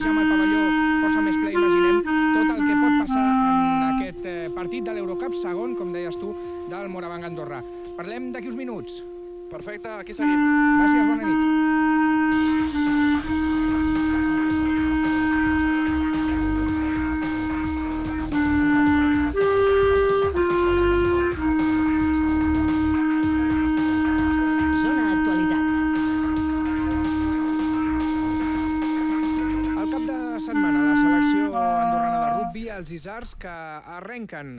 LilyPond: \new Staff \with { instrumentName = "clarinet" } { \time 4/4 \tempo 4 = 59 dis'4. f'8 dis'8 d'8 c'4 | f'1~ | f'2 d'4 dis'4~ | dis'8 d'8 dis'2.~ |
dis'2 d'4 g'4 | f'4 dis'2.~ | dis'1~ | dis'2 d'4 ais4 | }